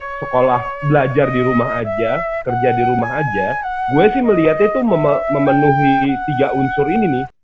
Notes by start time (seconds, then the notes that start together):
0.00 C#5
1.21 D#5
1.83 E5
2.46 F#5
3.01 G#5
3.62 F#5
4.23 D#5
4.86 E5
5.45 G5
6.06 F#5